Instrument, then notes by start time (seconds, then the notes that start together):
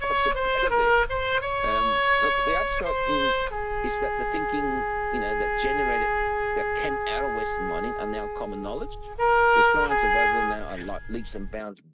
oboe
0.00 C#5
0.35 C5
0.70 A#4
1.09 C5
1.41 C#5
2.84 C5
3.50 G#4
9.18 A#4
9.88 G#4